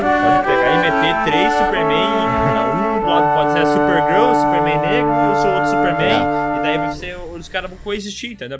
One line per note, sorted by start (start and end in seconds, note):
0.00 0.43 D4
0.00 0.43 F#4
0.00 0.21 D5
0.00 0.42 F#5
0.24 0.44 C#5
0.42 0.66 E4
0.42 0.65 G4
0.42 0.87 B4
0.42 1.28 G5
0.65 0.87 D4
0.65 0.83 F#4
0.83 1.08 C#4
0.83 1.25 E4
0.83 6.98 A4
1.10 1.32 A3
1.29 1.72 D4
1.29 1.73 D4
1.29 1.72 F#5
1.73 3.01 A3
1.73 3.02 C#4
1.73 3.02 E5
3.02 6.99 D3
3.02 6.98 D4
3.02 5.06 F#5
5.06 6.99 F5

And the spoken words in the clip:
Eles podem pegar e meter três Superman. ah, um do lado pode ser a Supergirl, Superman negro, o outro Superman. É. E daí vai ser. Os caras vão coexistir, entendeu?